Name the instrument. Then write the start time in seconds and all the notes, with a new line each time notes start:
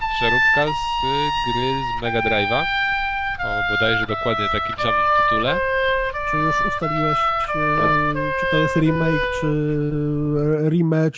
oboe
0.00 A5
0.65 A#5
2.04 G5
3.38 F5
4.08 E5
4.77 D5
5.45 C5
6.13 D5
6.81 E5
7.48 D5
8.14 C5
8.85 B4